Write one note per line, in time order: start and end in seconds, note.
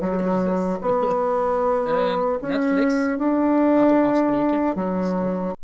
0.00 0.79 F#3
0.81 2.39 B3
2.41 3.18 C#4
3.18 4.75 D4
4.75 5.54 F#3